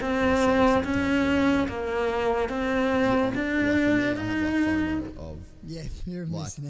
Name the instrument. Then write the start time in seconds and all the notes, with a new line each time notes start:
cello
0.00 C4
0.84 C#4
1.68 A#3
2.48 C4
3.34 D4
4.16 D#4